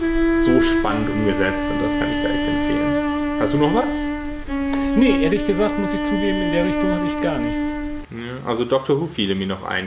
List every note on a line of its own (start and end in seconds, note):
0.00 0.87 E4
0.87 4.45 D4
4.48 5.35 C#4
5.35 8.04 D4